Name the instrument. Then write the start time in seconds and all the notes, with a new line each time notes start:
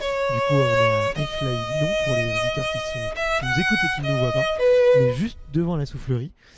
violin
0.00 C#5
1.15 D#5
3.15 E5
3.42 F#5
4.03 D#5
4.58 B4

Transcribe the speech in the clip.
du coup, on est à Highfly Lyon pour les auditeurs qui, sont, qui nous écoutent et qui ne nous voient pas. On est juste devant la soufflerie.